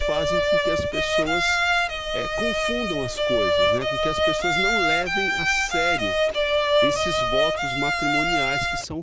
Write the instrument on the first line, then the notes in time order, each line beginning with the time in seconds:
violin
0.00 D5
0.92 D#5
1.26 F5
1.88 D#5
3.17 D5
3.81 D#5
4.41 F5
5.06 G5
5.70 F5
5.98 D#5
6.34 D5
6.96 D#5
7.56 F5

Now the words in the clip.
fazem com que as pessoas é, confundam as coisas, né? com que as pessoas não levem a sério esses votos matrimoniais que são